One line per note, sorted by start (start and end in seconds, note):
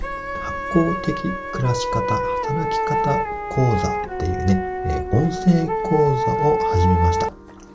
0.01 1.63 C#5
1.63 2.43 B4
2.43 3.24 A4
3.24 4.05 G#4
4.06 5.67 F#4
5.67 7.29 A4